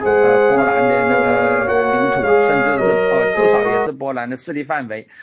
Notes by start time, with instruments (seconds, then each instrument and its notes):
0.00 tuba G#3, trombone G#4, horn C5, trumpet F#5
0.54 tuba C#4, horn C#5, trumpet F5
1.08 tuba B3
1.65 tuba A#3, trombone F#4, trumpet F#5
2.22 tuba G#3, trombone G#4, trumpet F5
2.77 tuba F#3, trombone A#4, trumpet D#5
3.34 tuba G#3, trombone G#4, horn C5
3.61 trombone F#4, horn A#4